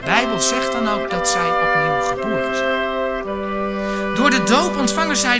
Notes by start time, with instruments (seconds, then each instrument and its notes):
0.00 bassoon C4, clarinet G4, oboe C5, flute E5
1.08 bassoon B3, oboe D5, flute F5
2.16 bassoon C4, oboe C5, flute E5
3.23 bassoon G3, oboe B4, flute D5